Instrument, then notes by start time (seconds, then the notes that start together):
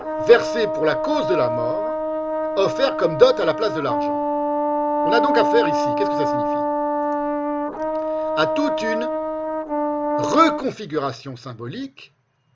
trombone
0.00 D#4
3.85 D4
7.76 D#4
9.66 D4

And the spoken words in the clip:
versé pour la cause de la mort, offert comme dot à la place de l'argent. On a donc affaire ici, qu'est-ce que ça signifie? À toute une reconfiguration symbolique